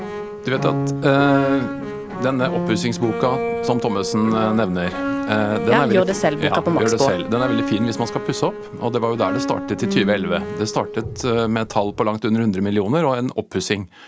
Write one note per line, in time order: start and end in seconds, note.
0.00 0.57 G#3
0.57 1.18 C#3
1.23 1.81 C#4
1.81 2.12 G#3
2.12 2.42 F#3
2.42 3.03 F3
3.04 4.26 A#3
4.29 4.90 F#3
4.91 5.48 C#4
5.48 6.09 A#3
6.11 6.71 G#3
6.71 7.01 A#3
7.03 7.34 C4
7.35 7.95 C#4
7.95 9.16 G#3
9.16 9.77 C#4
9.78 10.38 G3
10.38 10.99 G#3